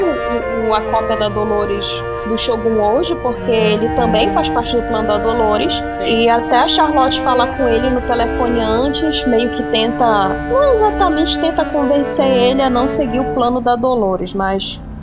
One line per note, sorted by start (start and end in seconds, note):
0.00 0.42 A#3
0.00 0.41 A#4
0.00 0.40 D5
0.00 0.84 F5
0.40 1.24 A3
0.40 3.36 F4
0.40 0.60 C5
0.60 0.81 A#4
0.83 1.25 C5
0.83 1.26 D#5
1.24 3.34 A#3
1.24 7.12 A#4
1.24 3.37 D5
3.36 3.55 F#3
3.36 3.77 A#3
3.36 3.79 D#5
3.55 3.76 F3
3.77 3.98 D#3
3.77 4.61 D#4
3.77 4.62 G5
3.98 4.19 F3
4.20 4.40 G3
4.40 4.61 D#3
4.62 6.27 A#3
4.62 6.27 D4
4.62 6.29 F5
6.27 7.53 D#4
6.27 7.11 D#4
6.27 8.81 G5
7.12 7.56 C4
7.12 7.54 C5
7.55 7.98 B3
7.55 7.97 D4
7.55 7.98 D5
7.98 8.82 C#4
7.98 8.83 E4
7.98 11.76 A4
8.81 9.63 D4
8.81 12.59 D4
8.81 12.15 F#5
9.63 10.89 D3
10.93 11.55 D4
11.55 11.73 C#4
11.73 11.94 B3
11.73 12.59 B4
11.96 12.17 A3
12.15 12.59 G3
12.15 12.99 E5
12.59 13.00 A3
12.59 13.01 C#4
12.59 13.43 A4
13.00 13.42 D3
13.00 13.44 A3
13.00 13.45 F#5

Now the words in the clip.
o, o, a cópia da Dolores do Shogun hoje, porque ele também faz parte do plano da Dolores. Sim. E até a Charlotte falar com ele no telefone antes, meio que tenta, não exatamente tenta convencer ele a não seguir o plano da Dolores, mas